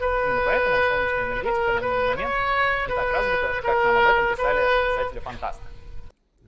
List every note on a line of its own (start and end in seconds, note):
0.00 1.44 B4
1.44 1.81 A#4
1.81 2.16 B4
2.16 2.88 C#5
2.88 3.62 B4
3.63 4.36 A#4
4.38 5.11 B4